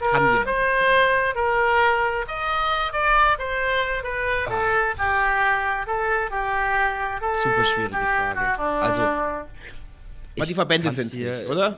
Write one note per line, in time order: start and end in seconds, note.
0.00 0.45 A#4
0.45 1.35 C5
1.35 2.25 A#4
2.27 2.92 D#5
2.92 3.37 D5
3.38 4.03 C5
4.03 4.48 B4
4.49 4.94 A4
4.98 5.86 G4
5.86 6.30 A4
6.30 7.21 G4
7.21 7.88 A4
7.92 8.35 G4
8.35 8.57 F#4
8.57 9.47 D4